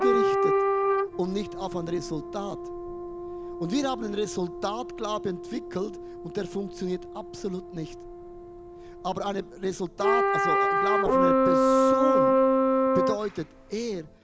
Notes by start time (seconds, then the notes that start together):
0.00 G4
1.06 F4
10.00 G4
11.08 C4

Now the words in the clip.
gerichtet und nicht auf ein Resultat. Und wir haben einen Resultatglaube entwickelt und der funktioniert absolut nicht. Aber ein Resultat, also Glauben auf eine Person, bedeutet, er